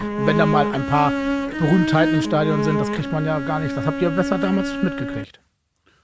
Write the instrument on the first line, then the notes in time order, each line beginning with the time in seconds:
cello
0.00 G#3
0.75 C#4
1.52 D#4
2.23 G#3
2.99 C#4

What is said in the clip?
Und wenn da mal ein paar Berühmtheiten im Stadion sind, das kriegt man ja gar nicht. Das habt ihr besser damals mitgekriegt.